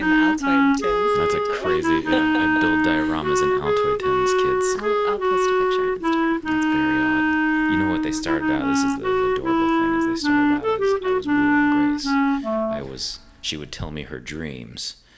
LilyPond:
\new Staff \with { instrumentName = "clarinet" } { \time 4/4 \tempo 4 = 150 dis'4 cis'4 gis'2 | fis'8 e'8 dis'2. | fis'4 gis'4 fis'2 | gis'4 fis'2 e'4 |
dis'1~ | dis'8 e'8 dis'8 cis'4 fis'4 e'8~ | e'4. d'4 a'8 g'8 fis'8 | d'2 cis'4 a4 | }